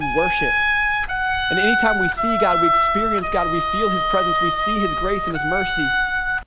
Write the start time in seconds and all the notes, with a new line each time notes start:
0.00 G#5
1.08 F#5
2.16 E5
3.21 D#5
5.33 F#5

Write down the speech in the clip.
worship. And anytime we see God, we experience God, we feel His presence, we see His grace and His mercy,